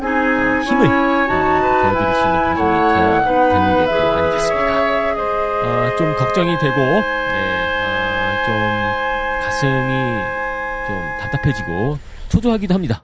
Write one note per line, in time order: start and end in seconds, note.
0.00 0.65 C4
0.00 0.65 D#4
0.00 0.65 G#4
0.00 1.27 G#5
0.65 1.28 C#4
0.65 1.26 E4
0.65 1.61 C#5
1.26 1.92 D#4
1.26 1.91 F#4
1.26 1.92 A5
1.61 2.56 B4
1.92 2.56 E4
1.92 3.22 E4
1.92 2.58 G#5
2.56 3.21 A3
2.56 3.20 C#5
2.56 3.85 F#5
3.23 3.90 B3
3.23 3.88 D#4
3.23 4.49 B4
3.85 4.53 E3
3.85 6.46 G#4
3.85 5.14 E5
4.49 5.17 C#3
4.49 5.13 C#5
5.14 11.94 G#3
5.14 11.94 C5
5.14 6.43 D#5
6.45 11.94 D#4
6.45 11.94 G#5